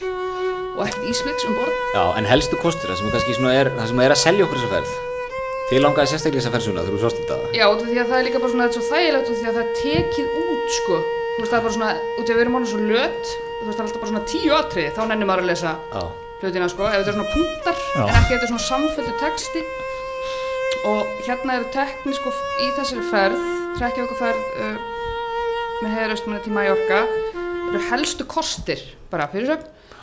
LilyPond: \new Staff \with { instrumentName = "violin" } { \time 4/4 \tempo 4 = 68 fis'4 b'2 cis''4 | b'2 c''4 ais'4~ | ais'1~ | ais'1~ |
ais'2. dis''4 | cis''8 f''8 dis''8 ais'8 c''2~ | c''4 cis''4 f'4 c''4 | ais'2 a'4 f'4 | }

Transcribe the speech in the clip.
og ekkert ísflix um borð. Já, en helstu kostur, það sem er kannski svona er, það sem er að selja okkur þessa ferð Þið langaði sérstaklega þessa ferð svona, þú sást þetta Já, út af því að það er líka bara svona, þetta er svo þægilegt því að það er tekið út, sko. Þú veist, það er bara svona, út því að við erum orðin svo löt, þú veist, það er alltaf bara svona tíu atriði, þá nennir maður að lesa Já, hlutina, sko, ef þetta er svona punktar, Já. en ekki ef þetta er svona samfelldu texti. Og hérna eru tekni, sko, í þessari ferð, Reykjavíkuferð uh, með heiðaraustmanni til Mallorca, eru helstu kostir, bara fyrir sögn.